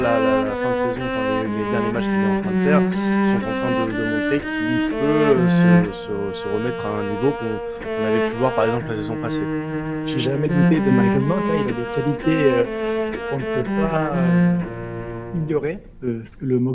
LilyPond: \new Staff \with { instrumentName = "cello" } { \time 4/4 \tempo 4 = 123 c'4 b4 c'4 gis4 | g4 fis4 g4 c'4 | d'4 dis'4 a4 f4 | ais1 |
a4 ais4 dis2~ | dis4. f8 g4 gis4 | ais4 c'4 a4 ais8 a8 | g8 dis8 f4 ais,2 | }